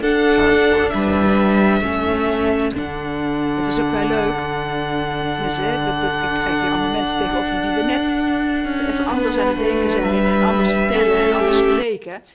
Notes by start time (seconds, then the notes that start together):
0.00 D4 A4 F#5
0.89 G3 B4 E5
1.80 A3 C#4 A4
2.74 D3 D4 F#5
7.30 D4
8.64 C#4
9.09 B3 B4
9.56 A3
10.02 G3 E5
10.91 A3 C#4 A4
11.38 G4